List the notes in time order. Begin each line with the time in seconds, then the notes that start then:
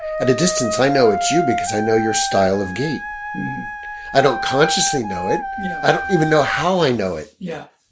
0.00 D#5
0.82 F5
1.66 G5
2.51 G#5
4.16 G5
5.02 G#5
5.41 G5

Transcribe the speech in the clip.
at a distance, I know it's you because I know your style of gait. Mm-hmm. I don't consciously know it. Yeah. I don't even know how I know it, Yeah.